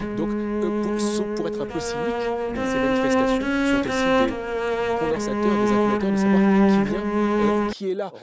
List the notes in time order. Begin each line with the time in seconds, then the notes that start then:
0.00 G#3
1.69 A#3
2.56 C4
3.41 C#4
3.88 C4
4.29 A#3
5.14 G#3
6.00 G3
6.86 G#3